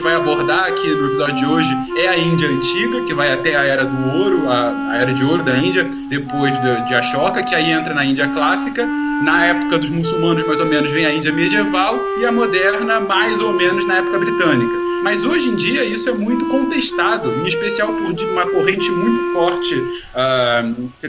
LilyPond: \new Staff \with { instrumentName = "clarinet" } { \time 4/4 \tempo 4 = 96 f'4 g'4 c'4 f'4~ | f'2 cis'2~ | cis'2 b2~ | b4 cis'4 d'2 |
a'2 d'4 g'4~ | g'4 f'2.~ | f'2 e'4 f'8 a'8 | ais'8 e'8 a'8 g'8 f'2 | }